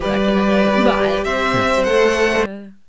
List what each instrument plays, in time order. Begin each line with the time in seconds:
0.00 cello G3, viola G4, violin B4 D5
1.24 cello C4, violin C5 E5
1.83 cello A3, viola A4, violin F#5